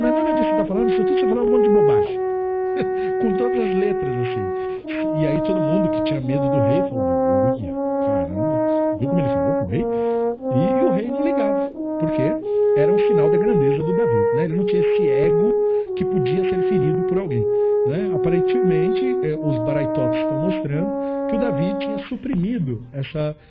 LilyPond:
\new Staff \with { instrumentName = "horn" } { \time 4/4 \tempo 4 = 87 dis'4 fis'4 gis'4 fis'4~ | fis'2. dis'4~ | dis'4 cis'4 c'4 cis'4 | dis'4 cis'4 ais4 c'4 |
cis'4 dis'4 gis'2 | ais'4 gis'2 fis'4~ | fis'4 gis'4 fis'2 | dis'2 cis'2 | }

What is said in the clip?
não é nada disso que você está falando, isso tudo você falando um monte de bobagem. com todas as letras, assim. E aí todo mundo que tinha medo do rei falava, olha, caramba, viu como ele falou com o rei? E, e o rei não ligava, porque era um sinal da grandeza do Davi. Né? Ele não tinha esse ego que podia ser ferido por alguém. Né? Aparentemente, eh, os Baraitotes estão mostrando que o Davi tinha suprimido essa